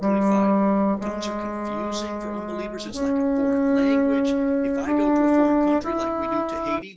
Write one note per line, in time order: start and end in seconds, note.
0.00 0.97 G3
1.00 2.93 G#3
2.93 4.85 C#4
4.85 5.82 D4
5.83 6.80 E4